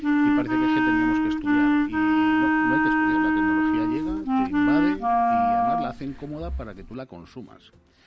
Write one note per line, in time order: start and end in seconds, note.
0.00 0.45 D4
0.45 1.40 D#4
1.41 1.89 D4
1.89 4.23 D#4
4.23 4.47 C4
4.49 4.97 D4
4.99 5.94 A#3